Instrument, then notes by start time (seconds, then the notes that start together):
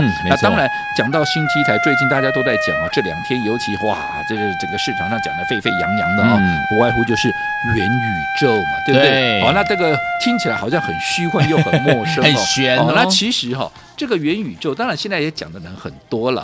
trumpet
0.00 G#5
1.11 F#5
1.45 F5
2.16 D#5
2.90 G#5
4.35 G5
5.64 F5
6.35 G5
7.08 G#5
7.78 G5
9.20 F5
10.71 G5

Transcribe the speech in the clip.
嗯，那当然讲到新题材，最近大家都在讲啊，这两天尤其哇，这个整个市场上讲的沸沸扬扬的哦，嗯、不外乎就是元宇宙嘛，对不对？对好，那这个听起来好像很虚幻又很陌生， 哦，很玄哦。那其实哈、哦，这个元宇宙，当然现在也讲的人很多了。